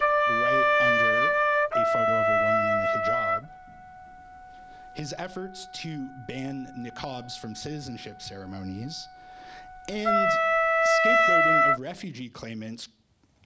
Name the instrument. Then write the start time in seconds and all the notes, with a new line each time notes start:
trumpet
0.00 D5
1.71 E5
3.41 F#5
10.04 E5